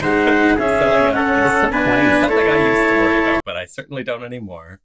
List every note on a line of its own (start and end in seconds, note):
0.00 0.58 G#3
0.00 0.57 D#4
0.00 0.55 C5
0.00 0.58 F#5
0.55 1.71 C#4
0.55 1.72 C#4
0.55 1.12 G#4
0.55 1.12 E5
1.12 1.72 A4
1.12 1.69 F#5
1.70 2.27 B3
1.70 2.28 D4
1.70 2.28 B4
1.70 2.27 G#5
2.27 3.40 A3
2.27 3.40 E4
2.27 3.40 C#5
2.27 3.40 A5